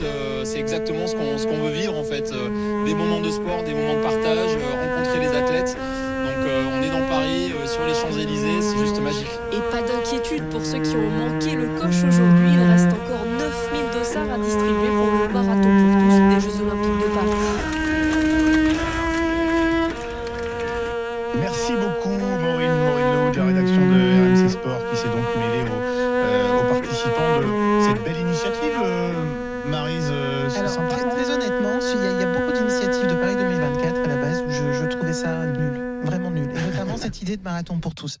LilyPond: \new Staff \with { instrumentName = "cello" } { \time 4/4 \tempo 4 = 52 a2 gis4 a4 | b4 c'4. ais8 gis4 | ais4 dis4~ dis16 f4 ais8.~ | ais16 gis4 g4 gis4 dis'8.~ |
dis'16 e'4 ais2 b8.~ | b16 fis4 ais4 b4 ais8 gis16~ | gis16 ais4 b2~ b8.~ | b1 | }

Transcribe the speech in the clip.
euh, c'est exactement ce qu'on ce qu'on veut vivre en fait. Euh, des moments de sport, des moments de partage, euh, rencontrer les athlètes. Donc euh, on est dans Paris, euh, sur les Champs-Élysées, c'est juste magique. Et pas d'inquiétude pour ceux qui ont manqué le coche aujourd'hui. Il reste encore 9000 dossards à distribuer pour le marathon pour tous des Jeux Olympiques de Paris. Merci beaucoup Maureen, Maureen Lehoux de la rédaction de RMC Sport qui s'est donc mêlée aux, euh, aux participants de cette belle initiative. Euh, Marise, euh, c'est sympa, très, non très honnêtement, il y, a, il y a beaucoup d'initiatives de Paris 2024 à la base où je, je trouvais ça nul, vraiment nul. Et notamment cette idée de marathon pour tous.